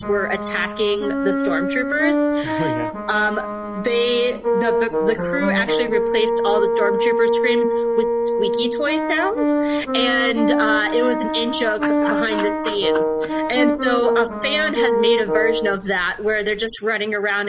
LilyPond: \new Staff \with { instrumentName = "bassoon" } { \time 4/4 \tempo 4 = 122 gis2 cis'2 | d'4 dis'4 gis2~ | gis4 ais4 dis8 f8 g8 dis8 | ais1~ |
ais2 dis'4 d'4 | c'4 d'4 dis'2 | d'4 dis'4 dis4 dis'8 d'8 | c'8 ais8 gis4 ais4 dis4 | }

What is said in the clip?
were attacking the stormtroopers. oh yeah. Um, they the, the crew actually replaced all the stormtrooper screams with squeaky toy sounds, and uh, it was an in joke behind the scenes. And so a fan has made a version of that where they're just running around